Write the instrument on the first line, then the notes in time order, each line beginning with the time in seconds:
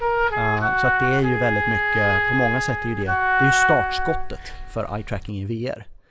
oboe
0.00 A#4
0.31 G#4
0.61 F#4
1.22 G#4
3.05 F#4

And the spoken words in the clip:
Uh, så att det är ju väldigt mycket, på många sätt är ju det, det är ju startskottet för eye-tracking i VR.